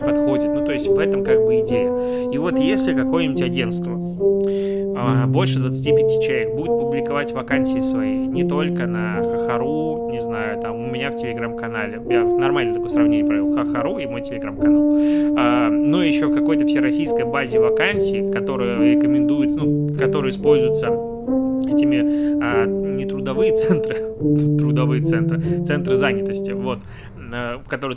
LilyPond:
\new Staff \with { instrumentName = "tuba" } { \time 4/4 \tempo 4 = 72 d'4 g8 a8 b4 c'4 | f4 g4 c4 a4 | ais4 c'4 f4 ais4~ | ais2~ ais8 f'4 d'8~ |
d'8 cis'4 d'2~ d'8~ | d'8 ais8 a8 g4 d'4 d8 | g8 a8 ais8 c'8 d'4 g4 | a4 d4 e8 f8 g4 | }